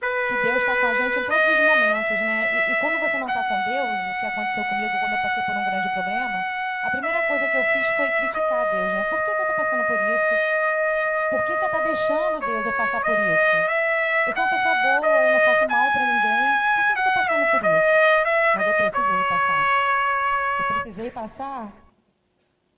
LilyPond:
\new Staff \with { instrumentName = "trumpet" } { \time 4/4 \tempo 4 = 92 b'2 dis''4 e''4~ | e''4 fis''2.~ | fis''2~ fis''8. e''4~ e''16~ | e''8. dis''2.~ dis''16~ |
dis''2. cis''4 | dis''4 e''4 fis''4 dis''4 | gis''2 fis''8 e''8 dis''4 | e''8 dis''8 cis''2. | }